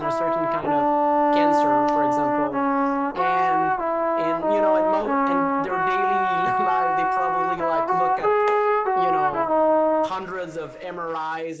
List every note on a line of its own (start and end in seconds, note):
0.00 0.63 E4
0.65 2.51 D4
2.51 3.14 C#4
3.16 3.78 F#4
3.78 4.41 E4
4.41 5.04 D#4
5.05 5.68 C#4
5.69 7.58 F#4
7.58 7.87 E4
7.87 8.18 F#4
8.22 8.85 G#4
8.85 9.32 F#4
9.33 9.48 E4
9.48 10.11 D#4